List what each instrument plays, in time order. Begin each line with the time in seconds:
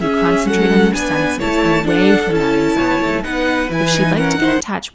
0.00 cello C#4, viola C#4, violin G#4 E5
0.46 cello F#3, violin A4 F#5
0.93 cello B3, viola D4, violin B4 G#5
1.38 cello A3, viola E4, violin C#5 A5
1.83 viola D4, cello D4, violin A4 F#5
2.30 cello C#4, viola E4, violin A5
2.76 cello B3, violin C#5
3.00 cello A3
3.22 cello B3, viola D#4, violin B4 F#5
3.69 cello E3, viola E4, violin G#5
3.94 viola D#4
4.16 viola C#4, violin A#4 F#5
4.37 cello D#3, viola D#4, violin C5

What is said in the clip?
you concentrate on your senses and away from that anxiety. If she'd like to get in touch,